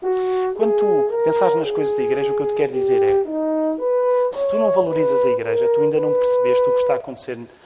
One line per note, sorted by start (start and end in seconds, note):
0.02 0.55 F#4
0.55 1.09 G#4
1.09 1.62 A#4
1.62 2.70 G#4
2.71 3.25 G4
3.25 3.78 D#4
3.78 4.32 B4
4.32 4.86 C#5
4.86 5.40 B4
5.41 5.95 A#4
5.95 7.00 B4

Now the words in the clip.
Quando tu pensares nas coisas da igreja, o que eu te quero dizer é: se tu não valorizas a igreja, tu ainda não percebeste o que está a acontecer